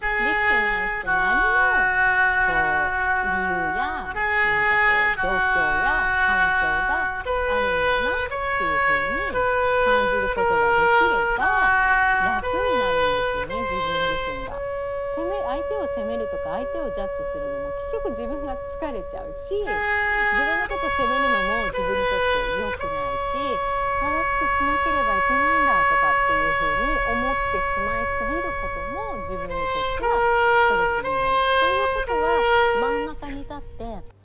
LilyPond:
\new Staff \with { instrumentName = "oboe" } { \time 4/4 \tempo 4 = 58 gis'4 fis'2. | gis'4 fis'2 b'4 | cis''4 b'4 ais'4 fis'4 | b'4 c''4 cis''2~ |
cis''2. gis'4 | cis''4 b'4 cis''2~ | cis''1~ | cis''8 c''8 ais'4 c''4 ais'4 | }